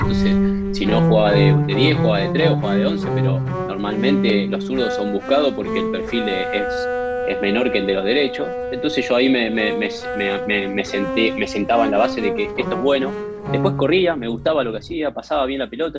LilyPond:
\new Staff \with { instrumentName = "double bass" } { \time 4/4 \tempo 4 = 138 g2 e4 d4 | c8 e8 f8 d8 g4 c4 | fis4 g2 b4 | c'4 a4 b2~ |
b1~ | b2 ais4 b4~ | b4 c'2 cis'8 c'8 | ais8 gis8 fis4 gis4 cis4 | }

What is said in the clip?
Entonces, si no jugaba de, 10, jugaba de 3 o jugaba de 11, pero normalmente los zurdos son buscados porque el perfil es, es menor que el de los derechos. Entonces yo ahí me, me, me, senté, me sentaba en la base de que esto es bueno, Después corría, me gustaba lo que hacía, pasaba bien la pelota.